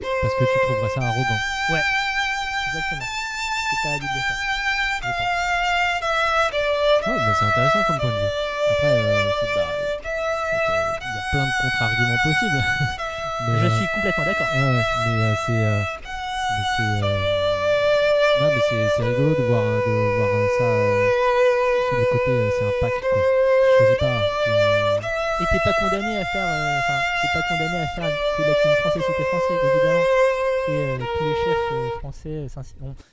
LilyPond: \new Staff \with { instrumentName = "violin" } { \time 4/4 \tempo 4 = 60 c''4 g''2 a''4 | g''4 f''4 e''8 d''8 e''4 | d''2 e''4 fis''4~ | fis''4 e''2. |
fis''4 d''2 b'4~ | b'2. c''4 | d''4 e''4 f''2 | d''4 c''2 ais'4 | }